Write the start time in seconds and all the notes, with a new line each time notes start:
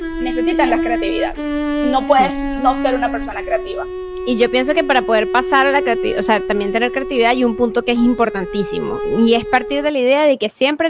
0.00 E4
1.36 D4
1.97 C#4
3.33 F#4
7.95 G#4